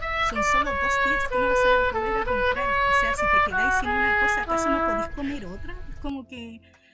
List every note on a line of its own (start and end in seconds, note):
0.00 0.32 E5
0.34 0.65 D5
0.65 1.28 C#5
1.30 1.93 B4
1.93 2.25 A4
2.26 2.55 B4
2.55 3.17 C#5
3.17 3.49 D5
3.51 3.82 F#4
3.84 4.46 G#4
4.46 5.09 E4